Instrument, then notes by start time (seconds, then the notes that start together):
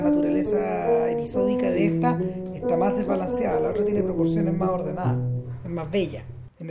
tuba
0.00 D4
0.44 G#3
0.84 A#3
1.34 B3
1.74 E3
2.17 F#3
2.62 B3
3.07 C#4
3.27 B3
3.49 A#3
3.72 G#3
3.96 F#3
4.14 E3
4.60 F#3
5.03 B2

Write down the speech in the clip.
naturaleza episódica de esta está más desbalanceada. La otra tiene proporciones más ordenadas. Es más bella en